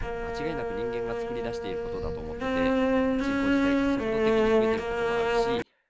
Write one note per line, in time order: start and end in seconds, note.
0.01 2.40 A#3
2.40 3.19 C4
3.19 3.99 C#4
3.99 4.78 A3
4.78 5.58 A#3